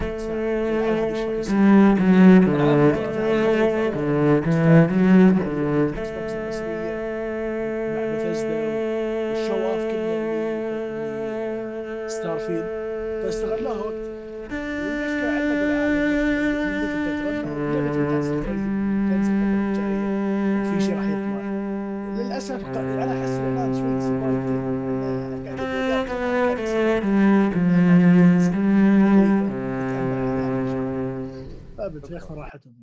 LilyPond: \new Staff \with { instrumentName = "cello" } { \time 4/4 \tempo 4 = 61 a4. g8 fis8 d8 a4 | d8 e8 fis8 d8 a2~ | a1~ | a2~ a8. d'4~ d'16~ |
d'4.~ d'16 d4 g4~ g16~ | g2. c4~ | c2 c'8 b8 a8 g8 | f4 g4 c2 | }